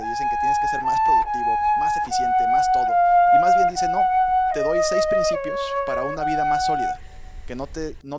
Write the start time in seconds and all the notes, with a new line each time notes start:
0.00 G#5
0.83 A5
1.24 G#5
2.08 F#5
2.88 F5
3.73 F#5
4.51 D#5
5.33 C#5
6.15 F#5